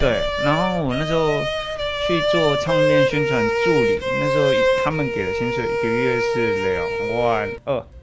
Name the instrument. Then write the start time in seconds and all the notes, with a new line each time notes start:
violin
0.00 D5
0.90 D#5
1.78 D5
2.67 C5
3.09 A#4
4.01 C5
4.90 A#4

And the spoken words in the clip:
对，然后我那时候去做唱片宣传助理，那时候他们给的薪水一个月是两万二。